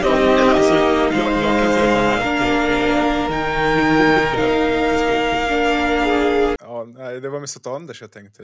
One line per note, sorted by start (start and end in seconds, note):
0.00 0.57 C4
0.00 2.20 D#4
0.00 1.09 G4
0.00 1.10 D#5
0.57 1.11 A#3
1.10 2.20 G#3
1.10 2.19 C5
1.10 3.28 F5
2.19 3.28 A#3
2.19 3.29 D4
2.19 6.01 A#4
3.28 4.37 D#3
3.28 5.47 D#4
3.28 4.36 G5
4.36 6.56 A#3
4.36 6.55 F5
5.48 6.56 D4
6.03 6.56 G#4